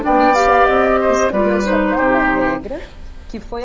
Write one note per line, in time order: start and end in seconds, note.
0.00 0.67 B3
0.00 0.32 D4
0.00 1.00 D5
0.00 0.35 G5
0.35 1.31 G4
0.35 0.65 F5
0.65 1.31 C4
0.65 1.30 D#5
1.00 1.32 C5
1.31 1.96 G3
1.31 1.63 F4
1.31 1.97 B4
1.31 1.63 D5
1.63 2.60 D#4
1.63 2.62 C5
1.97 2.63 C3
1.97 2.62 G4